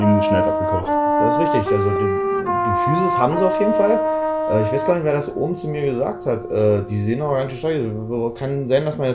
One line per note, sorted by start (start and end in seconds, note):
0.00 0.82 D#4
0.85 1.65 D4
1.65 2.45 G4
2.45 3.27 F4
3.33 4.95 D#4
4.95 9.05 F4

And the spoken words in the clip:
ihnen schnell abgekauft. Das ist richtig. Also die, die Physis haben sie auf jeden Fall. Äh, ich weiß gar nicht, wer das oben zu mir gesagt hat. Äh, die sehen aber ganz schön stark. Kann sein, dass meine